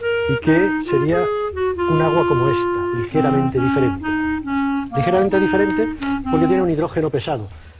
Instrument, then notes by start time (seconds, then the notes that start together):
clarinet
0.00 A#4
0.42 D#4
0.84 F4
1.10 G#4
1.53 F#4
1.75 F4
3.11 C4
3.53 C#4
4.00 D#4
4.42 C#4
4.89 A#3
5.28 D#4
5.98 C#4
6.21 C4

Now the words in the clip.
y que sería un agua como esta, ligeramente diferente. Ligeramente diferente porque tiene un hidrógeno pesado.